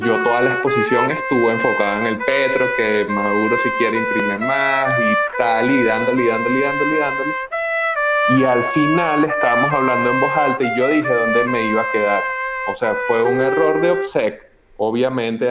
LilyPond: \new Staff \with { instrumentName = "trumpet" } { \time 4/4 \tempo 4 = 136 fis'4. gis'8 a'8 c''4.~ | c''4 b'2 c''4~ | c''4 b'4 e''4 d''4 | b'2 c''2~ |
c''4 e''4 d''4 cis''4~ | cis''4 d''4 c''2 | f''8 e''8 d''4 c''2~ | c''4 b'4 g'2 | }